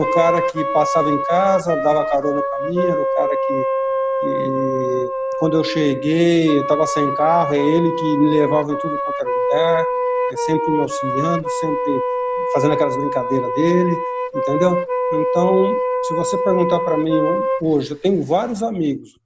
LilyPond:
\new Staff \with { instrumentName = "saxophone" } { \time 4/4 \tempo 4 = 109 c''4 cis''2 dis''4 | cis''4 c''2.~ | c''2.~ c''8. cis''16~ | cis''4.~ cis''16 b'2 cis''16~ |
cis''8. b'2 ais'4 cis''16~ | cis''8. b'2.~ b'16~ | b'2 c''4 b'4~ | b'2. c''4 | }